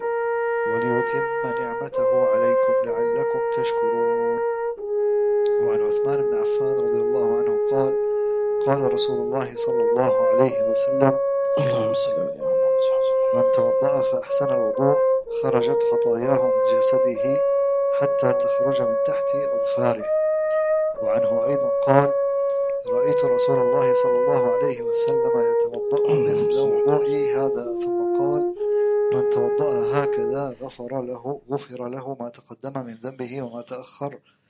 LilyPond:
\new Staff \with { instrumentName = "horn" } { \time 4/4 \tempo 4 = 63 ais'2 c''4 ais'4~ | ais'4 gis'2.~ | gis'2 ais'8 c''8 cis''4~ | cis''4 c''2 cis''8 c''8 |
ais'4 c''4 cis''2~ | cis''4 dis''4 cis''2 | b'2 ais'4 gis'4~ | gis'4 f'4 gis'2 | }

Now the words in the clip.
وليتم نعمته عليكم لعلكم تشكرون. وعن عثمان بن عفان رضي الله عنه قال قال رسول الله صلى الله عليه وسلم اللهم صل عليه من توضأ فأحسن الوضوء خرجت خطاياه من جسده حتى تخرج من تحت أظفاره. وعنه أيضا قال رأيت رسول الله صلى الله عليه وسلم يتوضأ مثل وضوئي هذا. ثم قال من توضأ هكذا غفر له غفر له ما تقدم من ذنبه وما تأخر